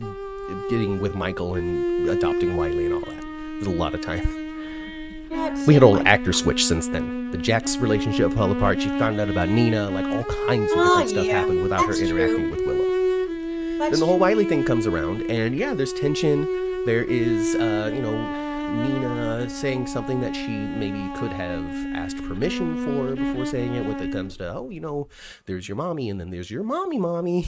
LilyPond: \new Staff \with { instrumentName = "viola" } { \time 4/4 \tempo 4 = 79 g'2 f'2 | dis'2. cis'4 | b2 cis'4 b8 cis'8 | dis'4 cis'8 gis'4 fis'4 e'8~ |
e'8 fis'4 e'2~ e'8~ | e'8 fis'2 e'4 d'8~ | d'4. cis'2~ cis'8~ | cis'4. b4 cis'16 d'16 cis'4 | }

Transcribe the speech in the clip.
getting with Michael and adopting Wiley and all that. A lot of time. yeah. We had old like- actor switch since then. The Jack's relationship fell apart. She found out about Nina. Like all kinds of Oh, different stuff yeah, happened without her interacting true. with Willow. That's then the whole. Wiley thing comes around, and yeah, there's tension. There is, uh, you know, Nina saying something that she maybe could have asked permission for before saying it. When it comes to, oh, you know, there's your mommy, and then there's your mommy, mommy.